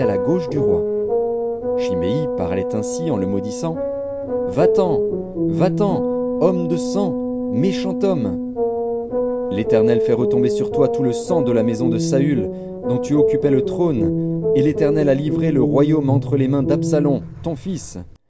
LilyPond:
\new Staff \with { instrumentName = "tuba" } { \time 4/4 \tempo 4 = 112 b4 gis4 ais4 b4~ | b2. cis'4 | b8 a8 gis8 fis8 e4 b4~ | b1 |
ais4 b4 a4 gis4 | ais4 b4 e4 fis4 | b8 a8 gis8 fis8 e4 a8 gis8 | fis8 e8 d4 b,4 e4 | }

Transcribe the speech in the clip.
à la gauche du roi. Chiméi parlait ainsi en le maudissant. Va-t'en, va-t'en, homme de sang, méchant homme. L'Éternel fait retomber sur toi tout le sang de la maison de Saül, dont tu occupais le trône, et l'Éternel a livré le royaume entre les mains d'Absalom, ton fils.